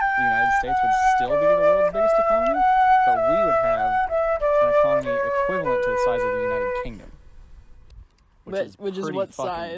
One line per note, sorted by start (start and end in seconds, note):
0.00 0.62 G5
0.65 1.28 F#5
1.28 1.91 D5
1.92 2.53 E5
2.53 3.16 F#5
3.16 3.76 E5
3.76 4.08 F#5
4.08 4.39 E5
4.40 5.03 D5
5.04 5.64 C#5
5.64 6.89 B4